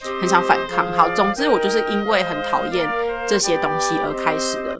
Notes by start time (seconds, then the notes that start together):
0.00 C4 G4 C5 D#5
0.66 F3 G#4 F5
1.01 D5
1.35 D#3 A#4 D#5 G5
2.04 G#3 C5 F5
2.71 A#3 A#4 D5
3.07 C5
3.41 B3 G4 D5 G5
4.08 C4 C5 D#5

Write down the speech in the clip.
很想反抗。好，总之我就是因为很讨厌这些东西而开始的。